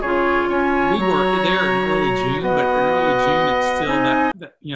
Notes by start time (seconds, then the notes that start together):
0.00 C#3 F4 G#4 C#5
0.48 C#4 C#5 G#5
0.97 F#3 F#4 A#5
2.40 B3 D#5 F#5
3.84 C4 D#4 G#5